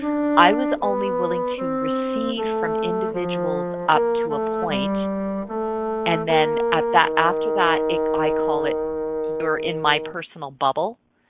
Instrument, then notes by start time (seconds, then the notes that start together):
bassoon
0.00 D4
0.80 B3
1.56 C4
2.36 A3
3.12 F3
3.92 A#3
4.28 A3
4.68 G3
5.48 A3
6.27 A#3
7.01 D#3